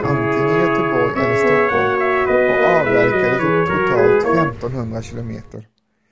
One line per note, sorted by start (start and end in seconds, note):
0.00 1.15 C#3
0.00 1.12 E4
0.00 1.14 G#4
0.00 1.15 C#5
1.14 1.42 C#4
1.14 1.70 G#4
1.14 2.25 C#5
1.14 1.68 E5
1.42 1.70 B3
1.68 2.26 A#3
1.68 2.82 F#4
1.68 1.96 F#5
1.99 2.27 E5
2.25 2.56 B3
2.25 3.65 B4
2.25 2.83 D#5
2.56 2.84 A#3
2.84 3.12 G#3
2.84 3.12 E4
2.84 3.11 E5
3.11 3.38 F#3
3.11 3.40 F#4
3.11 3.39 D#5
3.38 3.66 E3
3.38 3.67 G#4
3.38 3.95 C#5
3.67 3.96 F#3
3.67 4.23 F#4
3.67 3.96 A#4
3.95 4.23 G#3
3.95 4.24 G#4
3.95 4.23 B4
4.23 4.51 A#3
4.23 4.52 E4
4.23 4.51 C#5
4.23 4.52 C#5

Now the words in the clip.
antingen Göteborg eller Stockholm och avverkade totalt 1500 kilometer.